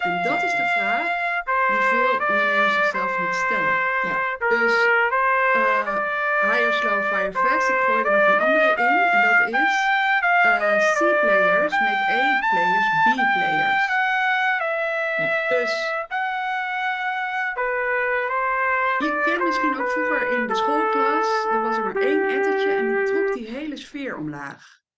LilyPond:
\new Staff \with { instrumentName = "trumpet" } { \time 4/4 \tempo 4 = 82 f''2 c''4 d''4 | c''2 ais'4 c''4 | d''2 c''4 d''8 dis''8 | f''4 g''4 f''8 dis''8 d''4 |
g''4 a''4 g''4 fis''4 | e''2 fis''2 | b'4 c''4 d''8 c''8 b'4 | a'2 g'2 | }